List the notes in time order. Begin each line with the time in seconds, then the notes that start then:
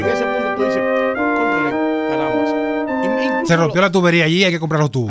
0.00 B3 G4 D5 G5
0.56 C4 C5 D#5
1.14 D4 F4 A#4 F5
1.70 D#4 G5
2.30 D4
2.86 C4 C5 A5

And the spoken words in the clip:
en ese punto tú dices, contrale, caramba, sí. In- Incluso Se rompió lo- la tubería allí, hay que comprar los tubos.